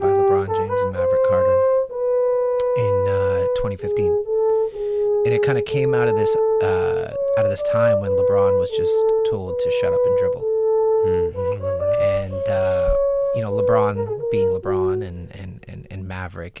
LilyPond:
\new Staff \with { instrumentName = "horn" } { \time 4/4 \tempo 4 = 127 g'4 a'8 b'8 c''2 | b'1 | gis'4 a'4 gis'2 | a'2. cis''4 |
d''4 b'4. a'4. | b'2 a'2 | b'8 cis''8 d''4 cis''2~ | cis''8 b'4 ais'16 gis'16 ais'4 fis'4 | }